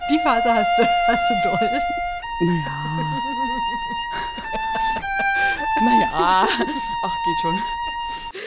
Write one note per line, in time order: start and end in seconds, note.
0.00 2.22 F5
2.22 4.44 A#5
4.44 4.99 A5
5.01 5.57 G5
5.57 6.12 A5
6.12 8.31 A#5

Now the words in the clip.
Die Phase hast du, hast du durch. Naja. naja. Ach, geht schon.